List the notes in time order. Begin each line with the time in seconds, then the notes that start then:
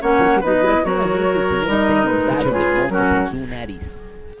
0.00 A#3 C#4 C#5 F#5
0.40 B3 D#4 B4 D#5
0.63 E4
0.83 F#3 F#4 A#4 C#5
1.66 G3 D#4 D#5
2.06 G#3 B4
2.47 C#3 F4 G#4
2.89 F#3 C#4 F#4 A#4